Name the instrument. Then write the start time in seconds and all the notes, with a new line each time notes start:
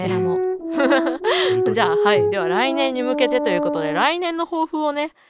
horn
0.00 F#4
0.59 E4
1.20 F#4
1.76 G#4
2.36 F#4
2.63 E4
2.92 D4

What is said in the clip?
こちらも。じゃあはい。では来年に向けてということで来年の抱負をね